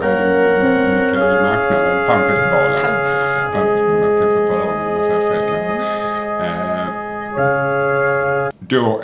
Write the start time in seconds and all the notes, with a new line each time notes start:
0.00 A#3 A#4 C#5 F#5
0.60 C4
1.15 C#4 G#4 F5
2.35 C#3
3.52 G#3 C5 D#5
7.32 C#3 C#5 F5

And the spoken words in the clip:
är det ju Mikael Marknad, eller Palmfestivalen. Palmfestival. Palmfestivalen, man kan få på öronen om man säger fel kanske. Mm. Eh, då